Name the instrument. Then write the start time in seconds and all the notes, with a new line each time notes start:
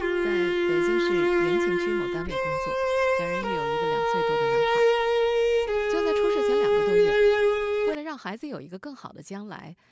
violin
0.00 F4
2.30 C5
3.43 A#4
5.67 G#4